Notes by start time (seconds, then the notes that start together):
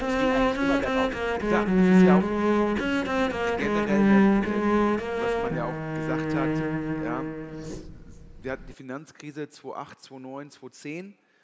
0.00 C4
0.55 C#4
0.83 C4
1.12 A#3
1.40 G#3
1.67 F#3
2.21 G#3
2.79 C#4
3.06 C4
3.30 A#3
3.61 G#3
3.87 G3
4.45 G#3
4.98 A#3
5.50 D#3